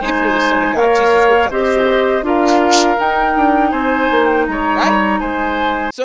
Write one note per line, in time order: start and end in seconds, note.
0.00 0.74 G#3
0.00 0.76 D#4
0.00 0.75 C5
0.00 0.76 G#5
0.74 1.48 A#3
0.74 1.51 A#4
0.74 1.50 C#5
0.74 1.50 F5
1.50 2.22 C4
1.50 2.22 G4
1.50 2.24 C5
1.50 2.25 D#5
2.22 2.96 D4
2.22 2.96 F4
2.22 3.71 A#4
2.22 2.99 F5
2.97 5.91 D#4
2.97 3.36 D#4
2.97 3.71 G5
3.36 3.72 D4
3.71 4.09 C4
3.71 4.45 C5
3.71 4.26 G#5
4.10 4.47 A#3
4.26 4.44 G5
4.46 4.82 G#3
4.46 5.20 C#5
4.46 5.19 A#5
4.82 5.19 G3
5.19 5.91 G#3
5.19 5.91 C5
5.19 5.91 G#5